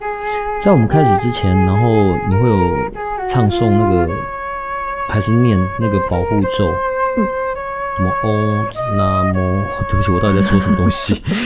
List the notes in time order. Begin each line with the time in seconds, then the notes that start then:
0.00 G#4
0.89 G4
1.18 G#4
2.31 A#4
2.94 G#4
3.17 F#4
3.48 F4
4.07 C#5
5.81 C5
6.12 A#4
6.42 C5
7.55 C#5
8.74 D#5
9.33 C#5